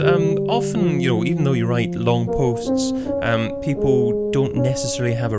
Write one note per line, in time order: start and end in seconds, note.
0.00 0.75 G3
0.75 2.26 F3
2.27 2.65 A#3
2.65 3.03 C4
3.05 3.75 C#4
3.75 4.51 G#3
4.55 5.31 C#4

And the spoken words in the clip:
um, often, you know, even though you write long posts, um, people don't necessarily have a